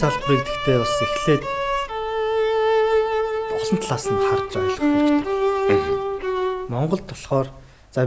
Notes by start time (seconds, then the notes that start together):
0.00 B4
0.21 C#5
0.45 D5
1.42 C#5
1.88 A4
4.02 G4
4.54 F#4
4.78 D4
5.24 G4
6.21 F#4